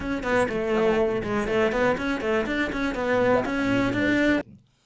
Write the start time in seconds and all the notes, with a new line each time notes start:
0.00 C#4
0.23 B3
0.48 A3
1.23 G#3
1.47 A3
1.71 B3
1.97 C#4
2.20 A3
2.46 D4
2.72 C#4
2.94 B3
3.45 C#4
3.93 D4